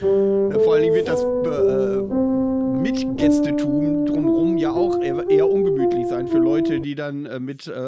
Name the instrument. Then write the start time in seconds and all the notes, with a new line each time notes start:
tuba
0.00 G3
0.52 A3
1.06 B3
1.56 G3
2.10 C4
3.18 D4
4.22 E4
4.75 F4
5.26 G4
5.78 F4
6.29 E4